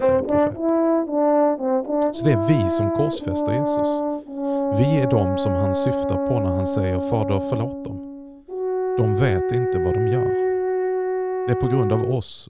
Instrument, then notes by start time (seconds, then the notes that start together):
horn
0.00 C4
0.27 D4
0.54 E4
1.06 D4
1.57 C4
1.87 D4
2.13 E4
3.20 D4
4.26 C#4
8.48 F#4